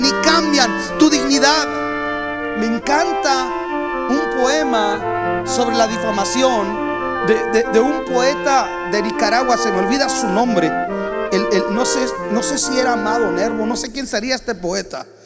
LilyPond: <<
  \new Staff \with { instrumentName = "flute" } { \time 4/4 \tempo 4 = 138 d''4 cis''4 d''8 e''8 f''4~ | f''2~ f''8 g''4 a''8~ | a''4. g''2 f''8~ | f''8 g''4 a''2~ a''8~ |
a''8 g''2 a''4.~ | a''2 g''2 | f''4 dis''4 d''4 c''4~ | c''4 ais'2. | }
  \new Staff \with { instrumentName = "oboe" } { \time 4/4 ais'4 a'4. cis''8 d''4~ | d''2~ d''8 c''4.~ | c''8 d''2 g'4 a'8~ | a'8 c''2. d''8~ |
d''4. c''2~ c''8~ | c''4 d''2 c''8 ais'8 | a'4 ais'8 c''8 d''8 ais'4. | a'4 f'2. | }
  \new Staff \with { instrumentName = "clarinet" } { \time 4/4 g'8 f'8 e'4 f'8 g'8 a'4~ | a'4. ais'4 g'4 f'8~ | f'2~ f'8 e'4 f'8~ | f'4 e'8 f'2~ f'8~ |
f'4. e'4 f'4.~ | f'2. e'4 | c'4 g'4 f'4 g'4 | f'8 dis'8 d'2. | }
  \new Staff \with { instrumentName = "bassoon" } { \time 4/4 g2 f8 e8 d8 d'8~ | d'2~ d'8 e'4 f'8 | e'8 d'8 c'8 ais2 a8 | f8 c'4 f4 f'8 e'8 d'8 |
c'8 ais4 c'4 f4 f'8~ | f'8 e'8 d'8 c'8 ais4 c'4 | f4 g8 a8 ais4 dis4 | f4 ais,2. | }
>>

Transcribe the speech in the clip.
ni cambian tu dignidad. Me encanta un poema sobre la difamación de, un poeta de Nicaragua, se me olvida su nombre. no, sé, no sé si era Amado Nervo, no sé quién sería este poeta.